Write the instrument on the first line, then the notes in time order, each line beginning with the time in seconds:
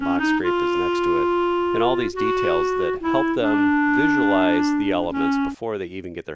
clarinet
0.00 C#4
0.18 D#4
0.42 F4
2.13 F#4
3.00 E4
3.38 D4
5.09 C#4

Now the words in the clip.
mock scrape is next to it, and all these details that help them visualize the elements before they even get their